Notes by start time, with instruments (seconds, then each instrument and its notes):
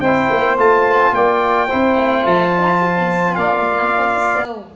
0.00 tuba C4, trombone E4, saxophone C5, trumpet G5
0.29 tuba A#3
0.57 tuba A3, trombone F4, trumpet A5
1.14 tuba A#3, saxophone D5, trumpet G5
1.66 trombone E4, saxophone C5
1.73 tuba C4
2.22 tuba F3, trombone F4, trumpet A5
3.35 tuba A#3, saxophone D5, trumpet F5